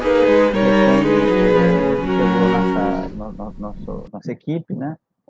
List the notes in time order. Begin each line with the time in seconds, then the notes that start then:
0.00 A#3 D#4 G#4 B4
0.26 G#3
0.52 G3 D#4 A#4 C#5
1.02 G#3 G#4 B4
1.29 F#3
1.52 F3 C#4
1.79 C#3
2.01 F#3 F#4 A#4